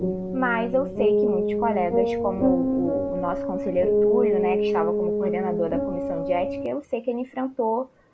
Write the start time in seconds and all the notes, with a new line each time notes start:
0.00 F#3
0.95 G#3
1.90 A#3
2.40 C4
2.84 C#4
3.81 G#3
5.72 C#4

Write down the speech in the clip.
mas eu sei que muitos colegas, como o, o nosso conselheiro Túlio, né, que estava como coordenador da comissão de ética, eu sei que ele enfrentou